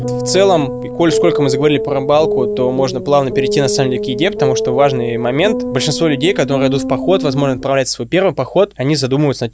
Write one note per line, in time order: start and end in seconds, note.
0.00 1.06 B3
1.06 2.15 A3
2.19 2.73 G#3
2.73 3.28 F#3
3.29 4.36 G#3
4.36 5.43 A3
5.43 6.50 B3
6.50 7.59 C4